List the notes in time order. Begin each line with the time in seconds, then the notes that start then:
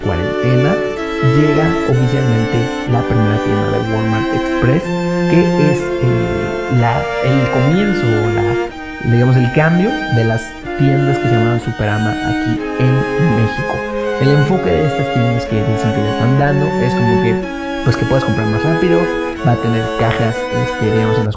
0.00 D4 F#4 A4 D5
0.96 C#4 E4 E5
1.92 C4 D4 F#5
2.88 B3 G4 G5
3.84 C4 E4 C5
4.83 F3 F4 A5
5.78 A3 F5
6.77 A#3 A#4 D5
7.24 C4
7.73 D4 F4 A#4
8.26 A#3
8.68 D#4 G5
10.61 D4 F4 F5
11.61 D#4 F#5
12.55 C4 G#4 G#5
13.55 G#3 G#4 C5
14.03 F#5
14.51 C#4 C#5 F5
15.46 A3 C#4 F#5
15.96 G#3
16.46 F#3 F#4 A5
17.41 C#4 E4 G#5
18.36 B3 G#4
19.35 A3 C#5 F#5
20.30 B3 D#4 B4
20.81 A4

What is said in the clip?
cuarentena, llega oficialmente la primera tienda de Walmart Express, que es eh, la, el comienzo o la, digamos, el cambio de las tiendas que se llamaban Superama aquí en México. El enfoque de estas tiendas que dicen que le están dando es como que pues que puedas comprar más rápido, va a tener cajas, este, digamos, en las